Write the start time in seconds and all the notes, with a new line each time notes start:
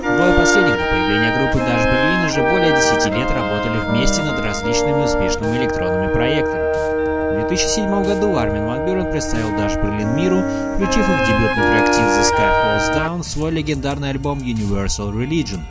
0.00 D4 F4 A#4 F5
0.77 D#4 G5
1.54 C4 C5 G#5
2.31 A#3 G4 G5
3.09 G#3 C5 F5
3.85 G3 A#4
4.26 G#3
4.61 A#3 D4
5.39 D#3 D#4 G5
9.26 D#4
10.01 C#4
10.80 C4 C5 G#5
11.56 D4 F4 A#4
12.29 D#4 G5